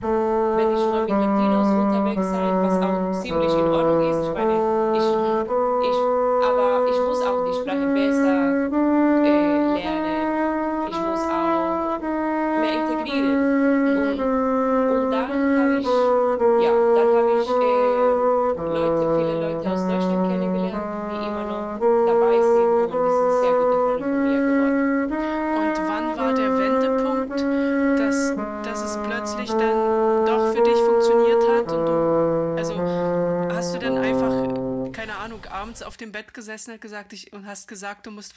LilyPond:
\new Staff \with { instrumentName = "bassoon" } { \time 4/4 \tempo 4 = 55 a4 g4 fis4 e4 | a4 b2 cis'4 | d'4 dis'4 e'4 dis'4 | cis'4 c'4 cis'8 b8 ais4 |
b4 e4 fis4 gis4 | ais4 b4 cis'4 dis'4 | c'4 cis'4 gis4 a4 | ais4 e4 f4 c4 | }